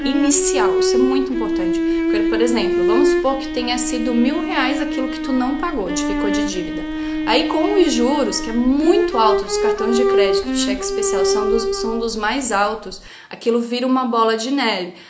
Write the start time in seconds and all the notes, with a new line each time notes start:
0.00 C#4
0.30 F#4
1.33 E4
2.60 F4
3.25 D#4
5.87 D4
6.51 D#4
8.82 F4
9.11 G4
9.46 G#4
9.77 G4
10.44 C4
10.78 G4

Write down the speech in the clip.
inicial. Isso é muito importante. Porque, por exemplo, vamos supor que tenha sido mil reais aquilo que tu não pagou, ficou de dívida. Aí, com os juros, que é muito alto dos cartões de crédito, cheque especial, são dos, são dos mais altos, aquilo vira uma bola de neve.